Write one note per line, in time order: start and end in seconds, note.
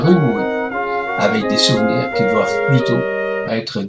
0.00 0.35 A#3
0.00 0.36 C#4
0.00 0.72 A#4
0.00 0.70 F#5
0.36 0.71 C4
0.36 0.70 D#4
0.70 1.40 C#4
0.70 1.07 F4
0.70 1.05 G#4
0.70 1.40 F5
1.05 1.39 F#4
1.05 1.40 A#4
1.39 2.10 C4
1.39 2.09 G#4
1.39 2.11 C5
1.39 1.76 D#5
1.76 2.79 F5
2.11 2.47 A#3
2.11 3.49 A#4
2.11 3.49 C#5
2.47 2.79 G#3
2.79 3.48 G3
2.79 3.49 D#5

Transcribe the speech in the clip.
renouer avec des souvenirs qui doivent plutôt être